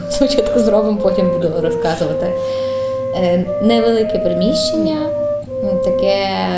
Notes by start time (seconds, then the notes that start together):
0.00 D5
0.95 C5
1.45 A#4
1.97 C5
3.44 D5
3.94 D#5
4.95 D5
5.47 C5